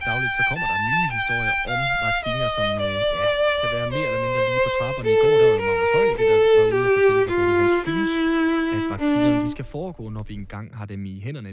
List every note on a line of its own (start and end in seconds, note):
0.00 0.55 G5
0.55 1.10 A5
1.10 1.66 G5
1.67 2.22 F5
2.22 2.78 D#5
2.78 3.90 D5
3.90 5.02 C5
5.04 5.58 A4
5.58 6.15 A#4
6.17 6.71 A4
6.71 7.27 G4
7.28 7.84 F4
7.85 8.97 E4
8.98 9.54 D4